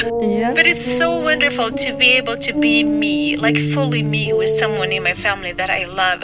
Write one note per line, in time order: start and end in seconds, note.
0.00 0.84 A#3
0.84 1.69 B3
1.71 2.52 C#4
2.52 3.38 D4
3.38 4.24 D3
4.24 5.10 A3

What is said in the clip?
Yeah. But it's so wonderful to be able to be me, like fully me with someone in my family that I love